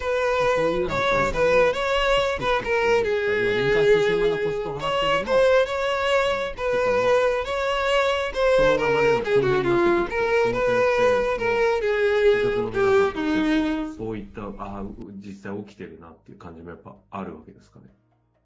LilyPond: \new Staff \with { instrumentName = "violin" } { \time 4/4 \tempo 4 = 137 b'2 cis''4 b'4 | cis''4. b'8 ais'4 gis'4~ | gis'2. cis''4 | c''4 cis''2 b'4~ |
b'4 cis''2 c''4 | ais'4 gis'8 fis'8 f'4 ais'4 | b'2 ais'4 gis'4~ | gis'4 g'4 dis'2 | }